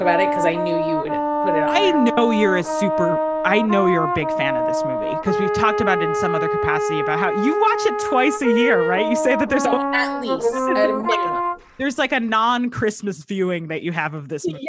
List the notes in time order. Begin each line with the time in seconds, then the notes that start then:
0.00 D4
0.53 D#4
1.05 D4
2.63 D#4
3.68 F4
4.21 D#4
5.25 G#4
8.43 A#4
8.95 D#4
9.47 C#4
10.24 C4
10.38 A#3
10.50 C4
11.05 F4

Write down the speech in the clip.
about it because I knew you would put it on. I there. know you're a super I know you're a big fan of this movie because we've talked about it in some other capacity about how you watch it twice a year, right? You say that there's So at least, at a minimum. there's like a non-Christmas viewing that you have of this movie.